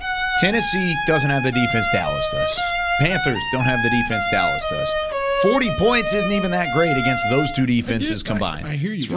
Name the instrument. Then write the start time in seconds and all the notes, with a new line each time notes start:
violin
0.00 F#5
0.51 G#5
1.52 F5
2.03 D#5
2.55 F5
3.08 F#5
3.34 A#5
3.59 G#5
4.10 F5
4.61 D#5
5.11 C#5
5.63 D#5
6.63 F5